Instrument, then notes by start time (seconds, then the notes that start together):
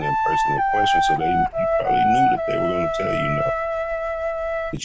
flute
0.00 A5
0.58 G5
1.18 F#5
1.52 E5
1.83 F#5
2.36 E5